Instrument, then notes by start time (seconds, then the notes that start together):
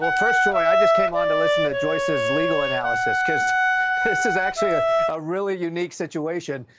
clarinet
0.00 F#5
0.52 E5
1.13 D5
1.70 C#5
2.82 F#5
4.56 E5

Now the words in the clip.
Well, first, Joy, I just came on to listen to Joyce's legal analysis because this is actually a, a really unique situation.